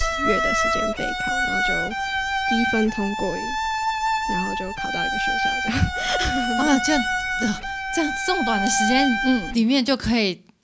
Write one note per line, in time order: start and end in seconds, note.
0.00 0.94 E5
0.97 1.90 F#5
1.90 2.85 G5
2.87 4.77 A5
4.77 5.70 G5
5.70 7.61 F#5
7.62 9.52 G5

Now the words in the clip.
月的时间备考，然后就低分通过，然后就考到一个学校， 这样。哇，这样呃这样这么短的时间嗯，里面就可以